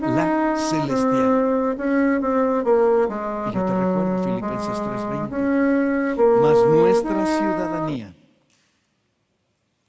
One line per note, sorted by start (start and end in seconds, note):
0.00 0.88 D#4
0.88 1.76 C4
1.77 2.21 C#4
2.21 2.64 C4
2.64 3.08 A#3
3.08 3.52 G#3
3.53 4.40 F#3
4.40 5.28 G#3
5.29 6.16 C#4
6.16 7.02 A#3
7.02 7.91 D#4